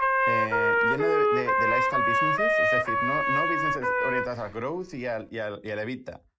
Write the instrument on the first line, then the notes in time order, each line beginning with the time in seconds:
trumpet
0.00 C5
0.50 A#4
0.98 G#4
1.46 C5
1.91 C#5
2.37 D#5
2.86 C#5
3.82 B4